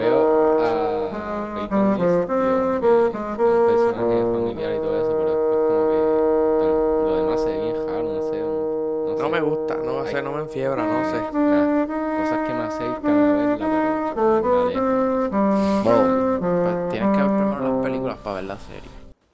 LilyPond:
\new Staff \with { instrumentName = "bassoon" } { \time 4/4 \tempo 4 = 106 dis2 gis4 g8 f8 | c'4 ais8 gis8 ais4 ais,4 | dis1~ | dis1~ |
dis2. dis'4 | d'4 dis'2 d'4 | dis'4 a8 b8 c'4 g4 | c'4 f4 g4 c4 | }